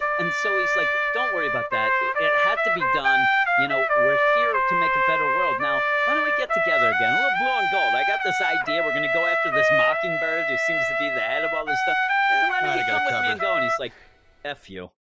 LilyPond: \new Staff \with { instrumentName = "trumpet" } { \time 4/4 \tempo 4 = 139 d''1 | c''4 d''4 e''8 c''8 g''4 | f''8 e''8 d''4. c''4.~ | c''4 d''2 e''4 |
fis''4 g''2 fis''4 | e''2 dis''4 e''4~ | e''2. fis''4 | g''4 fis''2 e''4 | }